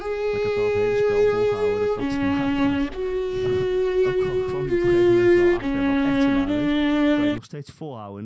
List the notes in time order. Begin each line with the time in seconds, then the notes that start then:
0.00 G#4
1.99 C#4
2.93 F#4
4.69 F4
5.61 C#4
6.47 D4